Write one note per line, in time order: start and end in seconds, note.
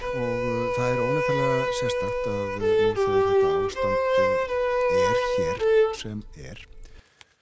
0.00 2.59 B4
2.59 2.95 A4
2.95 3.70 G4
3.75 4.48 C5
4.48 5.58 B4
5.58 5.95 A4